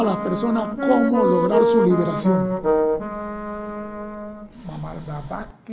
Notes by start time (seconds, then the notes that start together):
0.00 G#3
0.76 C#4
1.12 B3
1.50 A#3
1.88 G#3
2.23 F#3
2.62 D#3
2.99 G#3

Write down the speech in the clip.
a las personas cómo lograr su liberación. Blavatsky,